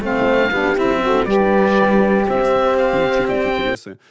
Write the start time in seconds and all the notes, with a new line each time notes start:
0.00 A3 C4 C5 F5
0.49 B3 D4 G4
0.76 C4 E4 E5
1.01 F#4 A4
1.25 G3 G4 B4 D5
2.27 C4 C5 E5
2.77 F5
3.28 D5 G5
3.55 C5